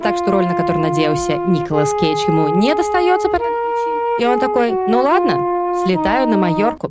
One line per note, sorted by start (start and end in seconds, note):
0.00 1.68 F4
1.70 3.36 G#4
3.36 4.21 A#4
4.23 4.64 G#4
4.64 5.06 F#4
5.07 5.90 F4
5.90 6.75 D#4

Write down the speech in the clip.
так, что роль, на которую надеялся Николас Кейдж, ему не достается по ряду причин. И он такой, ну ладно, слетаю на Майорку,